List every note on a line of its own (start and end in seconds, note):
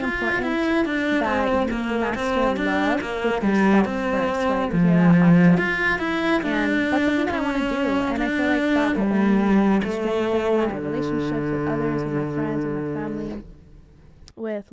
0.00 0.42 F4
0.42 0.85 E4
0.85 1.24 D4
1.24 1.67 C4
1.71 2.14 A#3
2.15 2.56 C4
2.56 2.99 D4
3.01 3.42 A#3
3.42 3.85 G3
3.85 4.70 C4
4.72 5.57 F3
5.57 5.99 F4
5.99 6.42 E4
6.42 7.27 D4
7.30 8.16 C#4
8.16 8.96 D4
8.96 9.81 G3
9.83 10.69 A3
10.71 13.29 D3